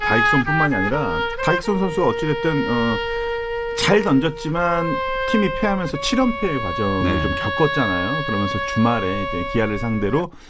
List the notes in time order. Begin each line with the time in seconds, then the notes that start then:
0.00 G#4
0.45 G4
0.70 G#4
0.92 A#4
1.37 C5
1.63 A#4
4.53 C5
5.92 C#5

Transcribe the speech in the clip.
다익손뿐만이 아니라 다익손 선수가 어찌됐든 어, 잘 던졌지만 팀이 패하면서 7연패의 과정을 네. 좀 겪었잖아요. 그러면서 주말에 이제 기아를 상대로